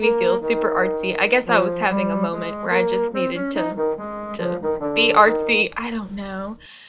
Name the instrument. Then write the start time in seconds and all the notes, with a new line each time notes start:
bassoon
0.00 A#3
0.40 D#3
1.46 F3
1.89 G3
2.30 G#3
2.69 A#3
3.13 C4
3.34 C#4
3.54 D#4
3.76 D#3
3.97 G#3
4.38 F3
4.62 D#3
4.78 D3
5.24 D#3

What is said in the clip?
me feel super artsy i guess i was having a moment where i just needed to to be artsy i don't know